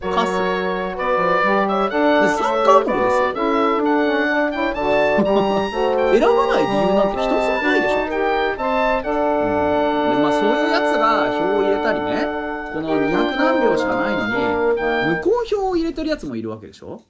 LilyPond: <<
  \new Staff \with { instrumentName = "oboe" } { \time 4/4 \tempo 4 = 126 cis''2 d''4. e''8 | fis''4 e''4 d''4 e''4 | fis''4. g''8 a''4 ais''4~ | ais''8 g''8 ais''2 a''4~ |
a''4 g''4 a''4 fis''4~ | fis''1~ | fis''2. g''4~ | g''4 f''2 g''4 | }
  \new Staff \with { instrumentName = "horn" } { \time 4/4 ais'2 b'4. cis''8 | d''4 cis''4 b'4 a'4~ | a'4 d''8 cis''8 d''2 | c''4 ais'8 c''8 d''4 dis''4 |
d''4 ais'4 dis''4 d''4~ | d''1~ | d''2. ais'4 | c''2 ais'2 | }
  \new Staff \with { instrumentName = "saxophone" } { \time 4/4 fis'2. g'4 | a'4. g'8 fis'4 e'4 | d'8 cis'8 d'8 e'8 fis'4 g'4 | fis'4 g'2. |
fis'4 g'4 c''4 a'4~ | a'1~ | a'2. g'8 f'8 | dis'2 d'4 ais4 | }
  \new Staff \with { instrumentName = "bassoon" } { \time 4/4 fis2 b8 f8 g4 | d'4 a4 b4 cis'4 | d'2 d4 g4 | a4 ais4 g4 c'4 |
d'8 dis'4. c'4 d'4~ | d'1~ | d'2. dis'8 d'8 | c'8 ais8 gis4 ais4 dis4 | }
>>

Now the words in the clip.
カス。で三冠王ですよ。選ばない理由なんて一つもないでしょ。うん。でまあそういうやつが票を入れたりね この200何秒しかないのに 無効票を入れてるやつもいるわけでしょ。